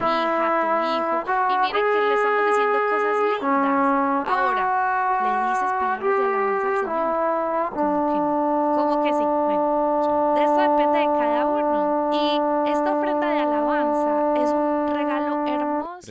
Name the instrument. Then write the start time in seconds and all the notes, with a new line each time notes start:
trombone
0.00 E4
1.27 F#4
1.72 G#4
3.41 C#4
4.28 F#4
6.00 G4
6.86 E4
7.74 D4